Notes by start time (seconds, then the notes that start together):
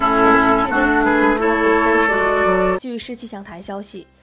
0.00 A2 C#4 E4 A4
0.70 A3 D4 F#4
1.03 G#4 B4
1.38 E4 A4 C#5
2.07 G#3 F#4 D5
2.45 F#3